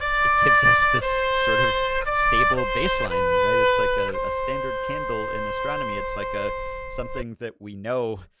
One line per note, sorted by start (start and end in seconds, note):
0.00 1.01 D5
1.01 2.05 C5
2.05 2.56 D5
2.56 3.08 C5
3.09 4.12 B4
4.12 7.22 C5